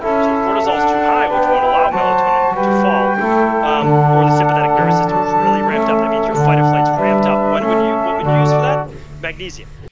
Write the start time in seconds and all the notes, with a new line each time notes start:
0.00 C#4 E4 A4 E5
0.64 D4 F#5
1.27 B3 B4 G5
1.61 E4
1.91 F#3 F#4 C5 A5
2.54 G3 B4 G5
3.19 A3 E4 A4
3.82 D3 D4 F#5
4.78 E3
5.06 F#3 A5
5.39 G3
5.69 A3 C#4 E5
6.33 D3 D4 F#5
6.96 G3 B4 E5
7.59 A3 C#4 A4
8.22 D3 F#4 D5